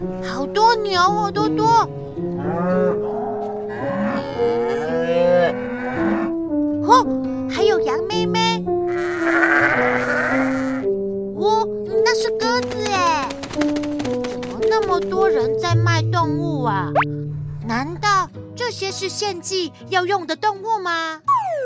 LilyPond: \new Staff \with { instrumentName = "tuba" } { \time 4/4 \tempo 4 = 111 fis2 f8 dis8 cis4 | f8 fis8 gis2 cis'4 | ais4 b2 e'4 | d'4 c'4 a4 f4 |
f'4 e'4 b4 c'4 | g4 gis4 a4 b4 | cis'4 d'4 b4 a8 g8 | a4 a,4 d2 | }